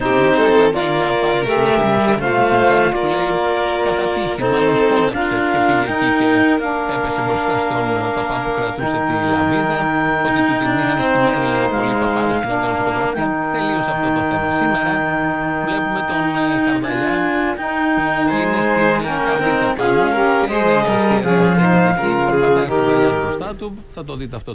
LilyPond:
<<
  \new Staff \with { instrumentName = "clarinet" } { \time 4/4 \tempo 4 = 82 c''4 d''4 e''4 f''4 | d''2 c''4 f''4 | g''4 f''2. | g''1 |
f''2 g''2~ | g''2. gis''4 | g''4 gis''4 g''4 f''4 | dis''4 f''2 ais'4 | }
  \new Staff \with { instrumentName = "violin" } { \time 4/4 g'8 a'8 ais'2 c''4 | ais'2 a'4 ais'4~ | ais'1~ | ais'2. c''4~ |
c''4 ais'2.~ | ais'1~ | ais'4 c''4 ais'4 gis'8 ais'8 | c''8 ais'8 gis'8 c''8 ais'8 gis'8 g'4 | }
  \new Staff \with { instrumentName = "saxophone" } { \time 4/4 dis'4 f'4 g'4 f'4~ | f'2 dis'4 f'4 | dis'4 d'2. | dis'1~ |
dis'4 d'4 dis'2~ | dis'2. f'4 | dis'2 cis'8 dis'8 f'8 g'8 | gis'4 cis'8 dis'8 f'4 dis'4 | }
  \new Staff \with { instrumentName = "cello" } { \time 4/4 c'4 ais4 a8 g8 a4 | ais2 c'4 d'4 | dis'4 ais2. | dis2 dis'8 d'8 c'8 ais8 |
gis4 ais4 dis2~ | dis2 dis'4 d'4 | dis'4 gis4 ais8 c'8 cis'4 | gis8 g8 f4 cis4 dis4 | }
>>